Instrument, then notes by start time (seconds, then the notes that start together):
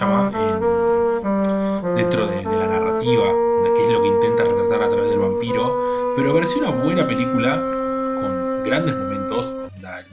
bassoon
0.00 G3
0.32 A3
0.60 A#3
1.22 G3
1.81 F3
2.43 A3
3.04 A#3
5.45 B3
6.67 C4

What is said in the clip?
llama? En. Dentro de, la narrativa, que es lo que intenta retratar a través del vampiro, pero pareció una buena película con grandes momentos, el